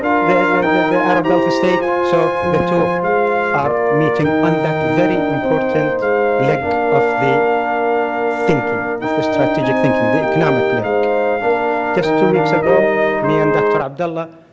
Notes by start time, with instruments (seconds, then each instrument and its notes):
0.00 tuba D4, trombone F4, horn A#4, trumpet F5
0.62 tuba D#4, trombone D#4, trumpet G5
0.91 trombone F4, trumpet G#5
1.22 tuba E4, trombone G4, horn C5, trumpet A#5
1.80 tuba F4, trumpet G#5
1.86 trombone F4
2.42 tuba F3
3.02 tuba G#3, trumpet F5
3.62 tuba A#3, horn A#4, trumpet D5
4.23 tuba D#3, trombone D#4, trumpet G5
4.80 tuba D#4
5.12 tuba D4
5.41 tuba C4, horn C5
5.71 tuba A#3
6.00 tuba G#3, trumpet F5
6.60 tuba A#3, trombone D4, horn A#4
9.00 trombone D#4, tuba D#4, trumpet G5
9.31 tuba D4
9.61 tuba C4, horn C5, trumpet G#5
10.21 tuba A#3, horn G4, trumpet G5
10.82 tuba G#3, horn C5, trumpet F5
11.40 tuba A#3, trombone D4, horn A#4
12.02 tuba D#3, trombone D#4, trumpet G5
12.33 trombone D4, trumpet F5
12.62 tuba G3, trombone D#4, trumpet D#5
13.21 tuba G#3, horn G#4, trumpet C5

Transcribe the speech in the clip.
the, the, the, the Arab Gulf state. So the two are meeting on that very important leg of the thinking, of the strategic thinking, the economic leg. Just two weeks ago, me and Dr. Abdullah